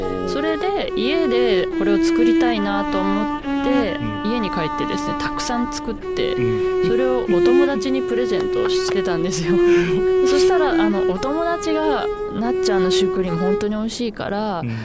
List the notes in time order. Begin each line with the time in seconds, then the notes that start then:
0.01 G#4
0.87 F#4
1.71 E4
2.55 D4
3.43 C#4
3.85 D4
6.02 F#4
7.26 F4
7.70 F#4
9.44 F4
9.85 F#4
10.70 E4
10.91 F#4
11.15 G#4
12.43 F#4
13.26 G#4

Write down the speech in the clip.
それで家でこれを作りたいなと思って。て、家に帰ってですねたくさん作って、それをお友達にプレゼントしてたんですよ。そしたらあのお友達がなっちゃんのシュークリーム本当に美味しいから、